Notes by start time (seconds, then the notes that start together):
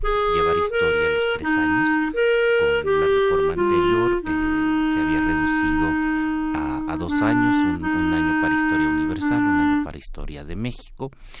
0.02 G#4
0.70 A#4
1.41 D#4
2.13 A#4
2.84 G4
3.54 F4
4.22 D#4
7.07 D4
7.79 D#4
9.17 D4